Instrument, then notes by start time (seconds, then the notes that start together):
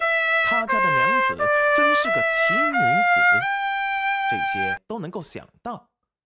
trumpet
0.00 E5
0.68 C5
1.38 D5
2.03 E5
2.73 F5
3.41 G5